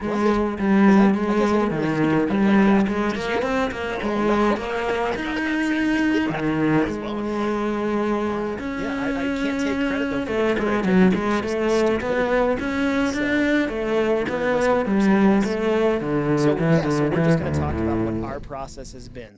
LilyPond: \new Staff \with { instrumentName = "cello" } { \time 4/4 \tempo 4 = 105 gis4 g4 gis4 dis4 | g4 gis8 ais8 c'8 ais8 gis4 | ais4 dis'2 dis4 | gis2. cis'4~ |
cis'2 a8 gis8 fis8 gis8 | a4 b4 cis'4 d'4 | a4 b4 g4 a4 | d4 e8 d8 e8 d,8 a,4 | }